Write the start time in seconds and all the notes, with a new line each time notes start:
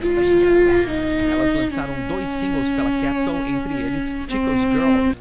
0.02 F4
0.86 D#4
1.71 C#4
4.29 C4